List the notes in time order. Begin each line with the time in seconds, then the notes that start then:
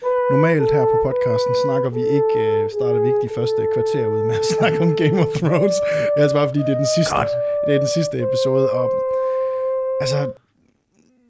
0.02 B4
0.58 A4
1.08 B4
1.91 A4
2.71 G#4
3.27 A4
5.47 D5
6.56 D#5
7.11 D5
8.18 C5